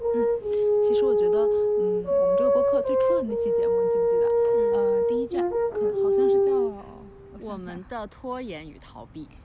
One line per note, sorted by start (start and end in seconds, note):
0.00 0.41 A#4
0.41 2.04 G#4
2.04 2.84 C#5
2.84 3.24 C5
3.28 5.31 A#4
5.31 5.51 F4
5.51 5.71 A#4
5.72 5.92 G#4
5.92 6.74 G4